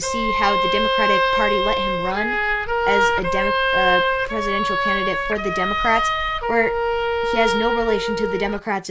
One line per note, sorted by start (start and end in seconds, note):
0.02 2.14 C5
2.14 2.67 G#4
2.67 3.20 A#4
3.23 4.28 C5
4.28 5.35 C#5
5.37 6.41 D#5
6.41 8.55 A#4